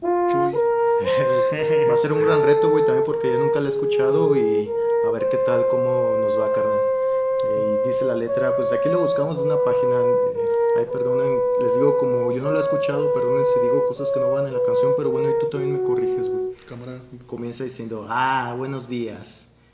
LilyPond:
\new Staff \with { instrumentName = "horn" } { \time 4/4 \tempo 4 = 116 f'4 ais'4 c''4 ais'4 | a'2 ais'4 gis'4~ | gis'4 ais'4 c''2~ | c''1 |
cis''2 b'2 | ais'4 b'2. | cis''4 b'2 cis''4 | b'4 ais'4 fis'2 | }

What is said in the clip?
chuy. Va a ser un gran reto, güey, también porque yo nunca la he escuchado y a ver qué tal, cómo nos va, carnal. Eh, dice la letra, pues aquí lo buscamos de una página. eh, ay, perdonen, les digo, como yo no la he escuchado, perdonen si digo cosas que no van en la canción, pero bueno, y tú también me corriges, güey. Cámara. Comienza diciendo, ah, buenos días.